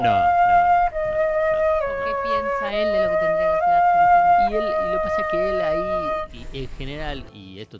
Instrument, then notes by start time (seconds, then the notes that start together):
flute
0.00 F5
0.91 D#5
1.80 C#5
2.70 D#5
3.60 F5
4.50 D#5